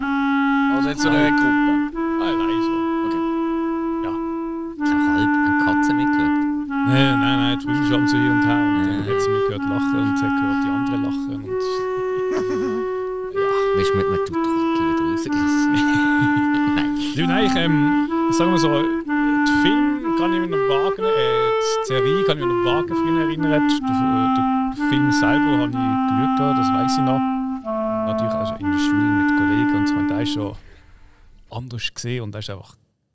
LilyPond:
\new Staff \with { instrumentName = "clarinet" } { \time 4/4 \tempo 4 = 63 cis'4 d'4 e'2~ | e'4 d'2 cis'4 | d'4. g'8 cis'2 | fis'2 g'4 e'4 |
d'2 c'8 d'8 e'4 | d'4 e'8 g'8 a'4 g'8 f'8 | e'8 d'8 c'4 d'4 c'4~ | c'4 a4 d'2 | }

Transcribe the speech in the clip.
Oder in so einer Halb. Gruppe? allein so. Okay. Ja. Halb eine Katze mitgeschaut. Nein, nein, nein, die Freundin schauen so hier und her und dann Ah. hat sie mir gehört lachen und hat gehört die anderen lachen und ja. Bist du mit einem «Du Trottel» wieder rausgelassen? Nein. Nein, ich, ähm, sagen wir so, äh, den Film kann ich mir noch wagen, äh, die Serie kann ich mir noch wagen früher erinnern. Den, den, den Film selber habe ich geschaut, das weiß ich noch. Natürlich auch schon in der Schule mit Kollegen und so, und da ist schon anders gesehen und da ist einfach